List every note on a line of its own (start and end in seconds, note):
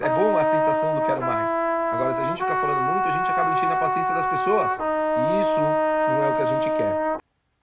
0.02 1.20 D#4
1.20 2.39 E4
2.39 4.79 F#4
4.79 7.19 D#4